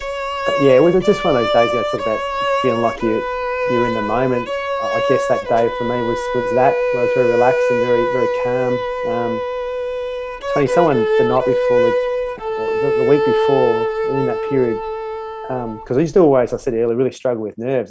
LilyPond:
\new Staff \with { instrumentName = "violin" } { \time 4/4 \tempo 4 = 121 cis''2 d''2 | cis''2 b'2~ | b'4 cis''2 b'4~ | b'1~ |
b'1~ | b'4 cis''8 b'8 a'4 b'4~ | b'4 a'2.~ | a'1 | }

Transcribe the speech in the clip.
but yeah, it was just one of those days. You know, talk about feeling like you you're in the moment. I guess that day for me was was that where I was very relaxed and very very calm. Um, it's funny, someone the night before the, or the, the week before, in that period, because um, I used to always, I said earlier, really struggle with nerves.